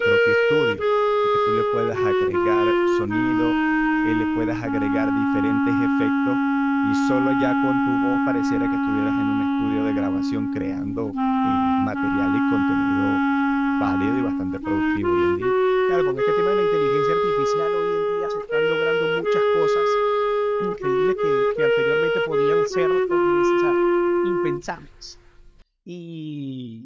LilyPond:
\new Staff \with { instrumentName = "clarinet" } { \time 4/4 \tempo 4 = 78 ais'4 gis'4. fis'8 f'4 | dis'2 cis'2~ | cis'1~ | cis'2~ cis'8 c'4 cis'8~ |
cis'2. dis'8 f'8 | fis'4 gis'2. | ais'4 gis'2 fis'8 gis'8 | ais'4 gis'8 fis'8 f'2 | }